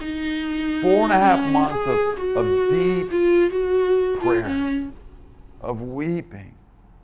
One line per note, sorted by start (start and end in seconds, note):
0.00 1.20 D#4
1.20 1.66 C#4
1.70 2.16 G#4
2.17 3.08 F#4
3.11 3.50 F4
3.50 4.19 F#4
4.21 4.43 F4
4.43 4.89 C#4